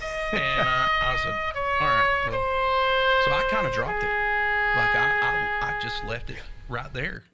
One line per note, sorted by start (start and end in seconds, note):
0.00 1.54 D#5
1.54 2.31 C#5
2.31 3.85 C5
3.86 6.17 G#4